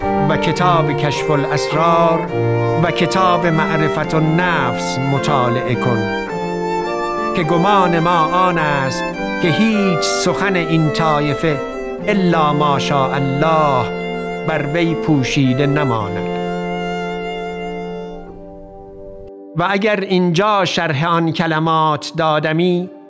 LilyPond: <<
  \new Staff \with { instrumentName = "violin" } { \time 4/4 \tempo 4 = 105 ais'2 c''2 | ais'4 d''4 e''4 f''4~ | f''2 g''4 a''4~ | a''4 g''2 a''4 |
g''4 f''4 e''2~ | e''4 f''2.~ | f''2. e''4 | f''1 | }
  \new Staff \with { instrumentName = "flute" } { \time 4/4 g'8 a'8 ais'2 a'4 | f'4 ais'2 a'4~ | a'4 c''4 ais'4 a'4 | d''4 g'4 c''2 |
b'8 cis''8 d''4 c''2~ | c''1~ | c''1~ | c''1 | }
  \new Staff \with { instrumentName = "horn" } { \time 4/4 d'4 f'4 g'4 f'8 dis'8 | d'4 f'4 g'4 c'4~ | c'4 f'4 e'4 f'4~ | f'4 e'8 d'8 e'4 f'8 e'8 |
d'4 g'2 a'4 | ais'8 g'8 a'2.~ | a'2. g'4 | a'1 | }
  \new Staff \with { instrumentName = "double bass" } { \time 4/4 g4 d4 dis4 f4 | ais,4 ais8 a8 g4 f4~ | f4 a4 g4 f4 | ais8 a8 ais8 g8 c'4 f4 |
g8 a8 b4 c'4 a4 | c'4 f2.~ | f2 a8 ais8 c'4 | f1 | }
>>